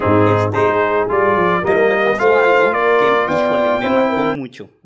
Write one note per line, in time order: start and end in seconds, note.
0.00 0.55 G#2
0.00 0.52 C4
0.00 0.53 D#4
0.00 0.51 G#4
0.53 1.09 G#3
0.53 1.09 D#4
0.53 1.60 G#4
0.53 1.08 C5
1.09 1.35 G3
1.09 1.63 F4
1.09 1.65 D5
1.35 1.62 F3
1.60 2.17 G3
1.60 2.17 A#3
1.60 2.15 A#4
1.60 2.19 D#5
2.18 2.72 A3
2.18 3.82 F4
2.18 2.73 C5
2.18 2.73 F5
2.72 3.27 A#3
2.72 3.27 A#4
2.72 3.27 D5
3.27 3.81 B3
3.27 3.82 D5
3.27 4.35 G5
3.82 4.35 C4
3.82 4.35 E4
3.82 4.08 C5
4.08 4.35 A#4